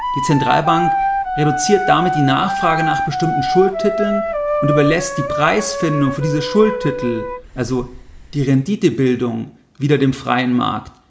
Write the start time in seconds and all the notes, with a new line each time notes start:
0.00 B5
0.30 A5
0.63 G5
1.23 F#5
2.46 G5
3.09 F#5
3.72 E5
4.32 D5
4.96 C#5
5.27 D5
5.43 E5
5.56 C#5
6.19 B4